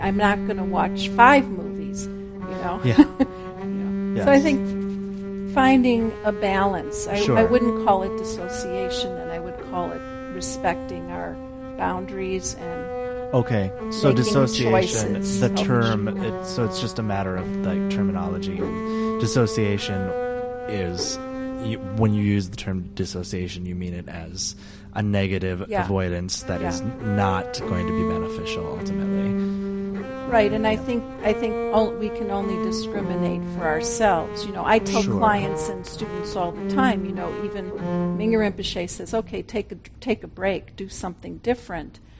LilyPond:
\new Staff \with { instrumentName = "double bass" } { \time 4/4 \tempo 4 = 50 g2 fis4 g4~ | g4 gis4 a4 b4 | c'2~ c'8 b4 a8~ | a8 g4 fis4 g4 a8~ |
a8 b4 c'4 g4.~ | g2 c'8 b8 a4 | g4 c'4 ais4 a8 f8 | ais8 gis8 g8 dis8 gis8 g8 gis8 f8 | }